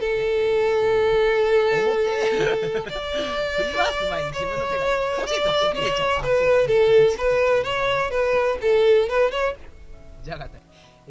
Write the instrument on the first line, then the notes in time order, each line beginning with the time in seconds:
violin
0.00 A4
2.89 D5
4.33 C#5
5.26 D5
5.74 C#5
6.23 B4
6.67 A4
7.17 B4
7.63 C#5
8.10 B4
8.61 A4
9.09 B4
9.31 C#5